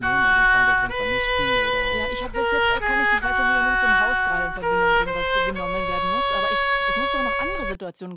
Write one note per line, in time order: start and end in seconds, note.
0.01 0.89 F#4
0.89 2.27 B4
2.33 2.80 A#4
2.80 3.21 G#4
3.21 4.59 F#4
4.62 5.06 A#4
5.06 5.52 C5
5.54 7.74 C#5